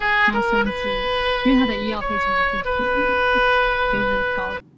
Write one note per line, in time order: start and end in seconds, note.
0.00 0.32 G#4
0.33 0.65 A#4
0.65 1.97 B4
2.00 2.64 C#5
2.64 4.60 B4